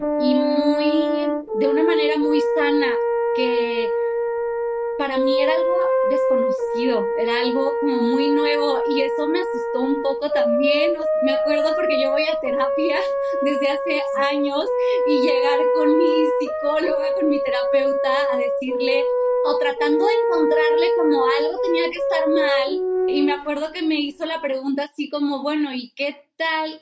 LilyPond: \new Staff \with { instrumentName = "horn" } { \time 4/4 \tempo 4 = 82 d'2 a'4 ais'4~ | ais'2. c''4~ | c''4 ais'2.~ | ais'2 d''4 dis''4~ |
dis''4 cis''2. | b'2~ b'8 dis''8 cis''4~ | cis''4. b'4. ais'4~ | ais'4. b'8 cis''4 fis'4 | }